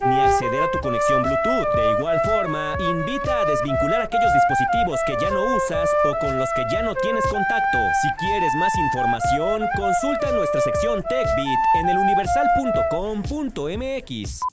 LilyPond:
\new Staff \with { instrumentName = "flute" } { \time 4/4 \tempo 4 = 147 g'4 c''4 d''4 e''4 | d''4 e''4 cis''2 | d''4 e''4 f''4 g''8 f''8 | e''8 d''8 c''4 d''4 e''4~ |
e''4 c''4 g''2 | a''2 g''8 f''8 e''8 f''16 g''16 | f''8 e''8 d''2 e''4 | a''4 g''4 f''4 e''4 | }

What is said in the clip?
ni acceder a tu conexión Bluetooth. De igual forma, invita a desvincular aquellos dispositivos que ya no usas o con los que ya no tienes contacto. Si quieres más información, consulta nuestra sección TechBit en eluniversal.com.mx.